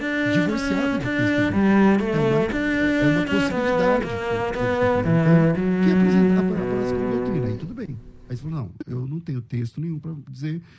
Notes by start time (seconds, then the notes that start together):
0.00 D4
0.49 C#4
1.04 D4
1.52 G3
1.99 A3
2.51 D4
3.27 C#4
3.50 B3
4.03 A#3
4.54 B3
5.04 E3
5.56 F#3
6.55 B2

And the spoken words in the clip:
divorciada de texto bíblico. É uma, é- é uma possibilidade que, que ele está apresentando, que apresenta, abra- abraça como doutrina. Aí tudo bem. Aí você falou, não, eu não tenho texto nenhum para dizer